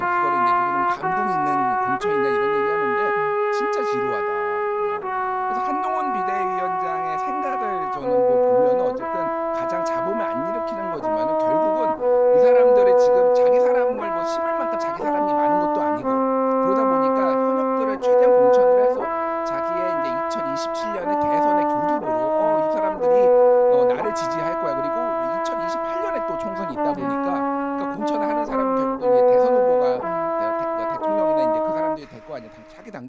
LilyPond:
\new Staff \with { instrumentName = "trombone" } { \time 4/4 \tempo 4 = 60 f'4 fis'4 gis'2~ | gis'4 fis'2. | b4 e'2 dis'4 | b2 e'4 d'4 |
c'2 b4 e'4~ | e'4 d'4 dis'4 b4 | e'2~ e'8. d'16 cis'4 | d'8 c'8 b4 e'4 dis'4 | }